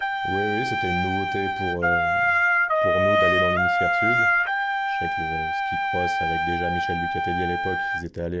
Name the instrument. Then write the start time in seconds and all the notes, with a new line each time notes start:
trumpet
0.00 G5
1.81 F5
2.69 D#5
3.56 F5
4.46 G5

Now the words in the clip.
Oui, oui, c'était une nouveauté pour pour nous d'aller dans l'hémisphère sud. Je sais que le ski cross avec déjà Michel Ducatelli à l'époque, ils étaient allés